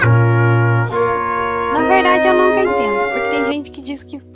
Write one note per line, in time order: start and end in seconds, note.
0.00 0.89 A#2
0.00 0.88 C#4
0.00 0.87 F4
0.00 0.89 A#4
0.87 1.76 A#3
0.87 1.79 F4
0.87 2.19 A#4
0.94 1.77 C#5
1.76 2.65 C4
1.76 2.65 D#4
1.76 2.64 D#5
2.24 3.12 G#4
2.64 3.52 C#4
2.64 3.09 F4
2.64 3.52 F5
3.10 3.52 G4
3.10 3.52 A#4